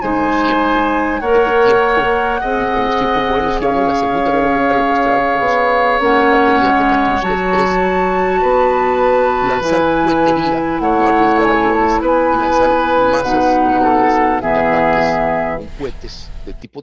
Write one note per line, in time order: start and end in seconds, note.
0.00 1.21 G#3
0.00 1.21 D#4
0.00 1.21 C5
0.00 1.20 G#5
1.20 2.41 A#3
1.20 2.40 A#4
1.20 2.41 C#5
1.20 3.60 F#5
2.40 3.62 C4
2.40 6.00 G#4
2.40 3.60 D#5
3.60 5.39 C#4
3.60 8.40 C#5
3.60 6.01 F5
5.39 5.99 B3
6.00 6.59 A#3
6.00 7.21 C#4
6.00 7.22 F#5
6.61 7.21 G#3
7.21 8.42 F#3
7.21 9.61 F#4
7.21 9.62 A5
8.41 9.60 B3
8.41 10.81 B4
9.60 10.80 E3
9.60 13.24 E4
9.60 10.79 G#5
10.79 12.00 A3
10.79 12.01 C#5
10.79 11.39 F#5
11.42 11.71 G#5
11.71 12.01 A5
12.00 13.20 B3
12.00 13.81 B4
12.00 13.21 G#5
13.21 14.42 B2
13.21 14.41 D#4
13.21 14.40 F#5
13.82 14.42 A4
14.40 15.62 E3
14.40 15.61 B3
14.40 15.62 G#4
14.40 15.60 E5